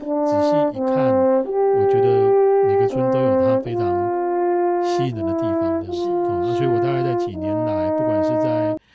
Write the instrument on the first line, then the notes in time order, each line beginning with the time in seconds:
horn
0.00 D4
0.73 C4
1.45 G4
2.90 C4
3.65 F4
5.11 E4
5.87 F4
7.33 D#4